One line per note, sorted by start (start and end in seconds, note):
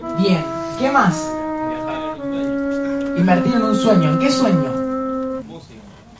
0.00 1.07 E4
1.07 2.16 D#4
2.17 3.25 C#4
3.25 5.42 C4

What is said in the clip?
Bien. ¿Qué más? Viajar. Invertir en un sueño. ¿En qué sueño? Música.